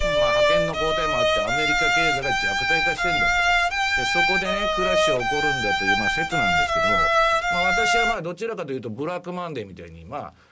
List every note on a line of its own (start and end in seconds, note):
0.00 0.72 D5
0.73 1.46 D#5
1.46 2.21 F5
2.22 2.96 G5
2.97 3.70 F5
3.70 4.44 G5
4.44 5.19 D#5
5.19 6.30 G5
6.31 6.67 F5
6.67 7.41 E5
7.41 8.15 F5